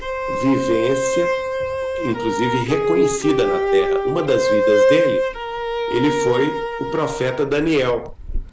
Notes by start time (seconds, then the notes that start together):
0.00 C5
2.12 A#4
2.66 G#4
3.21 G4
4.27 C5
5.33 A#4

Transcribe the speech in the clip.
vivência, inclusive reconhecida na Terra. Uma das vidas dele, ele foi o profeta Daniel.